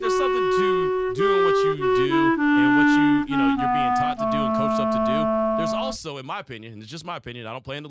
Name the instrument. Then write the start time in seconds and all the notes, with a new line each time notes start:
clarinet
0.00 F#4
1.16 G4
1.78 F#4
2.08 E4
2.36 D4
3.27 C#4
3.56 B3
4.16 A3